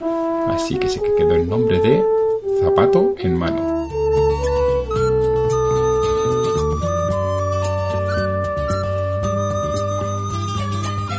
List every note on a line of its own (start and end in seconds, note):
0.00 0.72 E4
0.72 0.96 F#4
0.97 1.46 G#4
1.47 2.42 A4
2.42 3.15 G4
3.18 3.39 F#4
3.39 3.88 E4
3.90 4.38 A4
4.38 4.86 B4
4.86 6.80 A4
6.80 10.22 D5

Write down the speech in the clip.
Así que se quedó el nombre de zapato en mano.